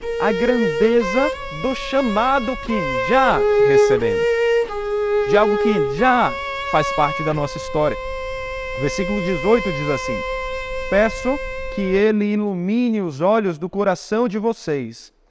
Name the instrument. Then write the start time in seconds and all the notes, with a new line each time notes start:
viola
0.02 A#4
1.00 C5
1.33 C#5
2.68 C5
3.31 G#4
4.00 A#4
4.68 G#4
5.98 C#5
7.35 C5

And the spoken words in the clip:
a grandeza do chamado que já recebemos, de algo que já faz parte da nossa história. O versículo 18 diz assim: Peço que ele ilumine os olhos do coração de vocês,